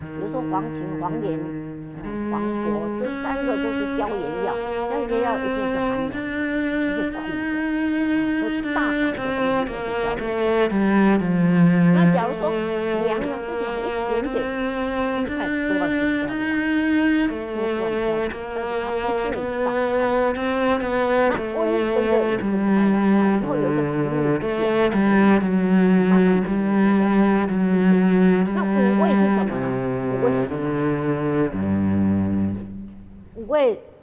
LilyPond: \new Staff \with { instrumentName = "cello" } { \time 4/4 \tempo 4 = 59 dis2 gis4 cis'4 | ais4 c'4 d'4 dis'4~ | dis'8 d'8 c'8 ais8 a8 g8 f4 | a4 ais4 c'4 d'4 |
dis'4 a4 ais4 b4 | c'8 b8 a4 g4 d4 | a8 g8 fis4 g4 fis4 | g4 c4 d4 g,4 | }